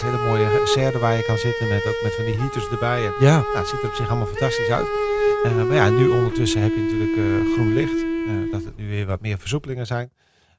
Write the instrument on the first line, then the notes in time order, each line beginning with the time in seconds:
viola
0.00 G#4
0.80 A#4
2.38 G#4
4.36 A#4
4.75 G#4
5.49 F#4
6.31 E4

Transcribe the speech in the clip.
Hele mooie serre waar je kan zitten met ook met van die heaters erbij. En, Ja. nou, het ziet er op zich allemaal fantastisch uit. Eh, maar ja, nu ondertussen heb je natuurlijk eh, groen licht. eh, dat het nu weer wat meer versoepelingen zijn.